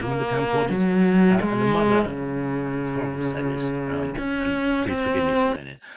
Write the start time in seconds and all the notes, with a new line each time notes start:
0.00 A#3
0.69 F#3
1.40 G#3
2.05 C#3
4.18 C#4
4.87 C4